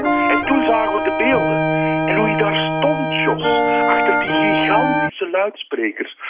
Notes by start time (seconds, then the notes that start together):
0.00 D4 F4 A#4 F5
0.42 D#4 G5
1.31 D#3
3.41 A#3 D4 F5
4.25 D#3 D#4 G5
4.68 D4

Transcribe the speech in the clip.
En toen zagen we de beelden. En hoe je daar stond, Jos. Achter die gigantische luidsprekers.